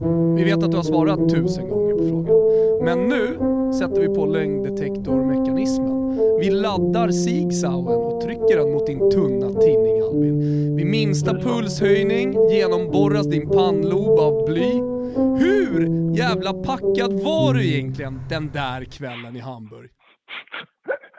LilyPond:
\new Staff \with { instrumentName = "tuba" } { \time 4/4 \tempo 4 = 107 e4. dis8 e8 fis8 gis8 e8 | a4 b4 c'4 g4~ | g4 c'2 a8 g8 | f2 ais4 a4 |
g4 a4 d2 | fis4 g4 a4 d4 | g4 a4 b4 c'4 | e4 fis4 g4 c4 | }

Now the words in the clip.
vi vet att du har svarat tusen gånger på frågan. Men nu sätter vi på lögndetektormekanismen. Vi laddar sigsauen och trycker den mot din tunna tinning Albin. Vid minsta pulshöjning genomborras din pannlob av bly. Hur jävla packad var du egentligen den där kvällen i Hamburg?